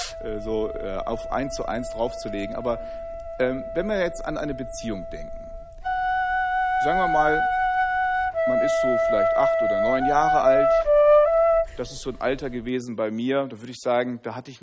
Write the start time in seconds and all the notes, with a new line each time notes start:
0.00 E5
5.82 F#5
8.33 E5
9.98 F#5
10.42 E5
10.84 D5
11.24 E5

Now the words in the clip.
äh, äh, so äh, auf eins zu eins draufzulegen. Aber ähm, wenn wir jetzt an eine Beziehung denken, sagen wir mal, man ist so vielleicht acht oder neun Jahre alt, das ist so ein Alter gewesen bei mir, da würde ich sagen, da hatte ich